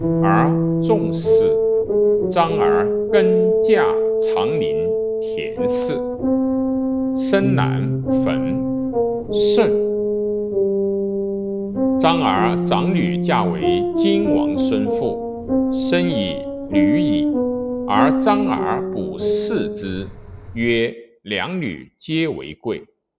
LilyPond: \new Staff \with { instrumentName = "tuba" } { \time 4/4 \tempo 4 = 97 e2 a4 gis8 fis8 | gis4 a2.~ | a4 b4 c'2 | c4 c'4. ais8 gis4~ |
gis4 g2 c'4 | f2 f'8 e'8 d'8 c'8 | ais4 c'4 cis'4 d'4 | b4 c'4 fis4 gis4 | }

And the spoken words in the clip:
而仲死。张儿更嫁长陵田氏，生男坟胜。张儿长女嫁为金王孙妇，生以女矣。而张儿补视之，曰：“两女皆为贵。”